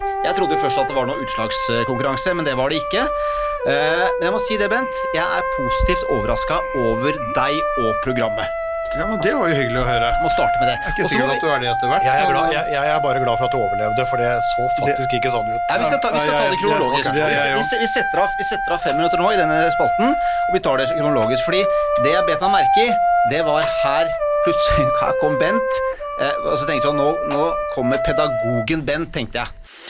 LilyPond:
\new Staff \with { instrumentName = "flute" } { \time 4/4 \tempo 4 = 67 g'4 c''2 d''4 | b'4 c''2. | d''4 e''2 f''4 | gis''4 g''4 f''2~ |
f''2 ais''4 g''4~ | g''4 f''2 e''4 | d''4 g''8 f''8 e''4 d''4 | c''4 d''2 e''4 | }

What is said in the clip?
Jeg trodde jo først at det var noe utslagskonkurranse, men det var det ikke. Eh, Men jeg må si det, Bent, jeg er positivt overraska over deg og programmet. Ja, men Det var jo hyggelig å høre. Må starte med det. Jeg er ikke Og så sikker vi- at du er det etter hvert. Jeg er, glad, jeg, jeg er bare glad for at du overlevde, for det så faktisk ikke sånn ut. Nei, vi skal ta, vi skal ta det kronologisk. ja, det er Vi, vi, setter av, vi setter av fem minutter nå i denne spalten, og vi tar det kronologisk. Fordi det jeg bet meg merke i, det var her plutselig Her kom Bent, og så tenkte jeg nå, nå kommer pedagogen Bent, tenkte jeg.